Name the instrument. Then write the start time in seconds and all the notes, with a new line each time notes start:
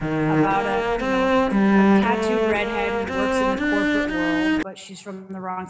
cello
0.00 D#3
0.51 A#3
1.00 C4
1.51 G3
2.04 A3
2.56 A#3
3.08 C4
3.58 D4
4.09 D#4